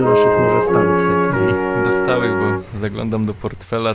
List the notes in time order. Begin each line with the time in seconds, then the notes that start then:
0.00 G#3 D#4 G#4 C5
0.35 F#3
0.67 F3 C#4 C#5
1.32 F#3 F#4 A#4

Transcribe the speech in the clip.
do naszych może stałych sekcji? Do stałych, bo zaglądam do portfela,